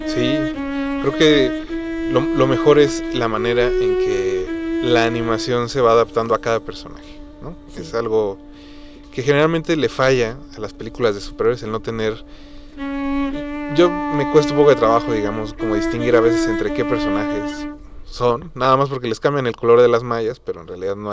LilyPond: \new Staff \with { instrumentName = "viola" } { \time 4/4 \tempo 4 = 108 dis'4 cis'4 dis'4 e'4~ | e'2 fis'2 | e'2 d'2~ | d'1~ |
d'1~ | d'2. cis'4 | d'1 | e'8. d'16 e'4 d'2 | }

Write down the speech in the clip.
Sí, creo que lo, lo mejor es la manera en que la animación se va adaptando a cada personaje, ¿no? Sí. Es algo que generalmente le falla a las películas de superhéroes el no tener... Yo me cuesta un poco de trabajo, digamos, como distinguir a veces entre qué personajes son, nada más porque les cambian el color de las mallas, pero en realidad no